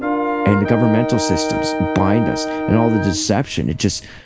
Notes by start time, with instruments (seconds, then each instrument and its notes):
0.00 tuba D4, trombone F4, horn A#4, trumpet F5
0.63 trombone D#4, tuba D#4, trumpet G5